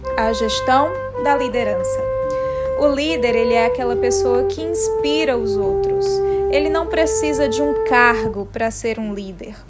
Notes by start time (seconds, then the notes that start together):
0.02 C5
1.13 B4
1.52 C5
3.05 B4
3.79 G4
4.57 A4
5.32 G4
6.83 A4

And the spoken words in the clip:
a gestão da liderança. O líder, ele é aquela pessoa que inspira os outros. Ele não precisa de um cargo para ser um líder.